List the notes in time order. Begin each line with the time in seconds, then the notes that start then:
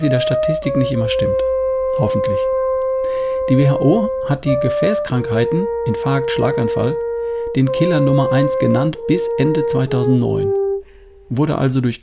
0.00 D#5
0.62 C#5
0.94 C5
4.45 D5
5.11 A#4
7.64 C5
8.94 A#4
9.86 G#4
10.19 G4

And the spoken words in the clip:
Sie, dass Statistik nicht immer stimmt. Hoffentlich. Die WHO hat die Gefäßkrankheiten, Infarkt, Schlaganfall, den Killer Nummer 1 genannt bis Ende 2009, wurde also durch